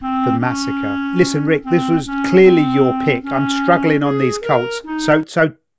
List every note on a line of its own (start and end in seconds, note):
0.01 0.39 C4
0.39 1.59 C#4
1.63 2.03 C4
2.04 2.42 C#4
2.42 3.22 C4
3.22 4.02 C#4
4.02 4.41 G#4
4.41 4.81 A#4
4.83 5.23 D#4